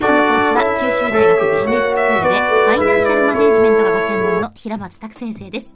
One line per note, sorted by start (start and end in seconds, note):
0.01 0.56 D4
0.01 0.56 F#4
0.01 0.81 A4
0.01 0.57 D5
0.56 1.11 C#4
0.56 1.11 E4
0.56 1.66 E5
0.81 1.09 B4
1.11 1.67 A3
1.11 1.37 A4
1.11 2.22 C#5
1.37 1.65 G4
1.66 2.21 A#3
1.66 2.75 F#4
1.66 1.94 F#5
1.96 2.23 E5
2.21 2.49 B3
2.21 3.33 B4
2.21 2.79 D5
2.49 2.77 A3
2.75 3.33 G#3
2.75 4.42 E4
2.75 3.04 E5
3.04 3.32 D5
3.33 4.43 A3
3.33 4.16 A4
3.33 4.43 C#5
4.20 4.43 G#4